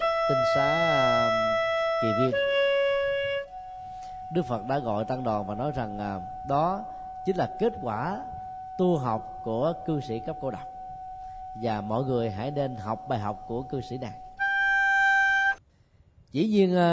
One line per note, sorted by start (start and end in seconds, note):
0.00 2.29 E5
2.31 3.45 C#5
3.45 14.38 F#5
14.38 15.53 G5